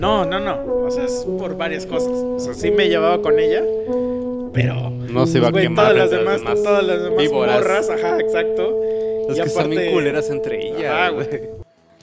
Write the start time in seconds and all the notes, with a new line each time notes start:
0.02 C#4
0.66 B3
1.25 F#3
1.90 B3
2.61 G#3
3.24 A3
3.87 B3
4.55 B2
5.14 E3
5.78 A3
6.45 G#3
7.06 A3